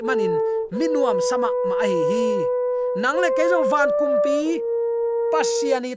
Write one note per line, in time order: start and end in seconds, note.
0.00 0.68 A4
0.72 3.11 B4
3.11 3.76 C5
3.76 4.44 D5
4.45 5.80 A#4